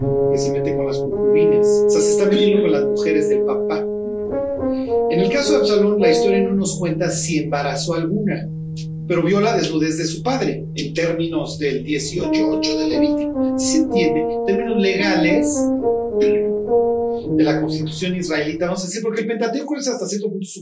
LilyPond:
\new Staff \with { instrumentName = "tuba" } { \time 4/4 \tempo 4 = 108 cis2 gis2~ | gis2.~ gis8. cis'16~ | cis'16 c'8 ais4 gis4 ais4 dis16~ | dis1~ |
dis1~ | dis2 dis'4~ dis'16 d'8. | c'4 ais2 dis'8 d'8 | c'8 ais8 gis4 ais4 dis4 | }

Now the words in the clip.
que se mete con las concubinas. O sea, se está metiendo con las mujeres del papá. En el caso de Absalón, la historia no nos cuenta si embarazó alguna, pero vio la desnudez de su padre, en términos del 18.8 de Levítico. ¿Sí se entiende? Términos legales de la constitución israelita, vamos a decir, porque el Pentateuco es hasta cierto punto su